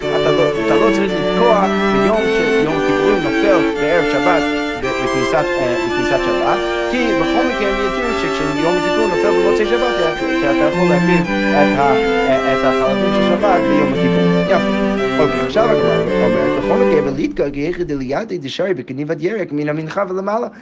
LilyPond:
<<
  \new Staff \with { instrumentName = "violin" } { \time 4/4 \tempo 4 = 112 d''4 cis''4 d''4 e''4 | fis''4 g''2 f''4~ | f''4 g''8 c'''8 a''2 | g''2. a''4~ |
a''2 g''2 | a''4 g''4 f''4 e''4 | d''4 c''4 d''2 | e''4 d''4 c''4 b'4 | }
  \new Staff \with { instrumentName = "violin" } { \time 4/4 a'2. g'4 | a'4 g'4 a'2~ | a'4 c''2 d''4~ | d''4 c''8 d''8 e''2 |
d''4 a'4 d''4 c''4~ | c''4 b'4 a'4 g'4~ | g'8 f'8 e'4 a'4 g'4~ | g'4 fis'8 g'8 a'8 fis'8 g'4 | }
  \new Staff \with { instrumentName = "viola" } { \time 4/4 fis'4 e'4 d'2 | c'4 d'4 e'4 d'4~ | d'4 g'4 f'2~ | f'4 e'4 g'2 |
f'2. e'4 | f'8 e'8 d'4 c'2 | b4 c'2 b4 | c'8 b8 a4 d'2 | }
  \new Staff \with { instrumentName = "cello" } { \time 4/4 d4 a8 g8 fis4 g4 | a4 b4 cis'4 d'4~ | d'4 e'4 f'8 e'8 d'8 c'8 | ais4 c'2 cis'4 |
d'4 c'4 ais4 c'4 | f4 g4 a8 b8 c'4 | g4 a8 g8 f4 g4 | c4 d8 e8 fis8 d8 g4 | }
>>